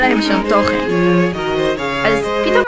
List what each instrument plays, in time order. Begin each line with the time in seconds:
0.00 cello G#3, viola C4, violin D#4 G#4
0.23 viola C#4, violin A#4
0.43 viola D#4, violin G#4 C5
0.86 cello F3, viola F4, violin C#5
1.32 cello D#3, viola F#4, violin A#4 D#5
1.56 violin C5
1.76 cello C#3, viola G#4, violin C#5 F5
2.22 cello G#3, violin C5 D#5
2.44 viola F#4